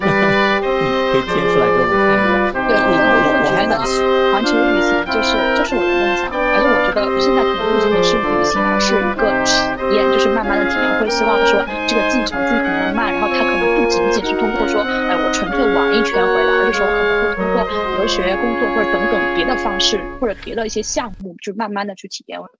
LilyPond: <<
  \new Staff \with { instrumentName = "oboe" } { \time 4/4 \tempo 4 = 95 d''4 dis''4 d''2 | c''2 dis''4 f''4 | g''4 a''4 g''8 f''8 dis''4~ | dis''8 d''2 c''4 dis''8~ |
dis''8 f''4 g''4 gis''4 f''8 | fis''8 gis''2 fis''4.~ | fis''8 f''4 fis''4 f''4 dis''8~ | dis''8 cis''2.~ cis''8 | }
  \new Staff \with { instrumentName = "oboe" } { \time 4/4 b'4 c''2 b'4 | g'2 c''4. ais'8 | f'8 ais'8 c''4 d''4 c''4~ | c''4. b'4 g'4 c''8~ |
c''8 gis'4 ais'4 c''4 gis'8~ | gis'8 cis''4. c''8 ais'4 dis''8~ | dis''8 cis''2.~ cis''8 | c''4 gis'2. | }
  \new Staff \with { instrumentName = "horn" } { \time 4/4 g'2 gis'4 g'8 f'8 | dis'2 g'4 f'4 | c'4 f'4 d'4 g'4 | gis'4 f'8 d'8 g'16 f'16 dis'4 g'8~ |
g'8 f'8 dis'8 cis'4 dis'4 cis'8 | dis'8 f'2 fis'8 f'8 dis'8~ | dis'8 gis'4 fis'4 gis'4 ais'8 | gis'16 fis'16 f'2.~ f'8 | }
  \new Staff \with { instrumentName = "bassoon" } { \time 4/4 g4 c'4 f4 g4 | c2 c'4 d'4 | e'4 f'4 b4 c'4 | a8 f8 d8 g4 c4 c'8~ |
c'8 cis'8 c'8 ais4 gis4 cis'8~ | cis'4 c'8 ais4 dis'8 cis'8 c'8~ | c'8 cis'4 ais4 gis4 fis8 | gis4 cis2. | }
>>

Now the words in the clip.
你可以贴出来给我们看一下。对，所以我就觉得环球旅行就是就是我的梦想，而且我觉得现在可能不仅仅是旅行，而是一个体。验就是慢慢的体验，会希望说这个进程尽可能的慢，然后它可能不仅仅是通过说，哎，我纯粹玩一圈回来，而是说我可能会通过留学、工作或者等等别的方式，或者别的一些项目，就慢慢的去体验。